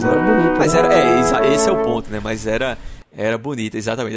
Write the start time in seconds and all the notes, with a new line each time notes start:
0.00 B2 D#4 F#4 B4
0.64 E3 B3 E4 G#4
1.33 C#3 A3 A4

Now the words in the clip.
Mas era bonita. Mas né? era, é, esse é o ponto, né? Mas era, era bonita, exatamente.